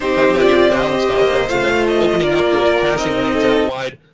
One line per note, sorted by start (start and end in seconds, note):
0.00 1.12 C4
0.00 0.36 D#4
0.00 0.72 G4
0.00 0.37 C5
0.38 0.72 F4
0.38 0.76 D5
0.72 1.46 G4
0.72 2.20 C5
0.72 1.49 D#5
1.14 1.48 A#3
1.48 2.20 A3
1.48 2.96 F4
1.48 1.86 F5
1.87 2.22 D#5
2.20 2.94 A#3
2.20 3.33 A#4
2.20 2.96 D5
2.96 3.69 C4
2.96 3.69 D#4
2.96 3.69 D#5
3.33 3.69 A4